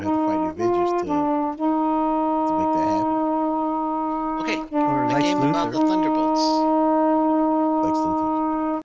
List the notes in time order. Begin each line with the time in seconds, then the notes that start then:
0.00 D#4
0.54 F4
1.04 D4
1.55 D#4
4.68 D4
5.70 D#4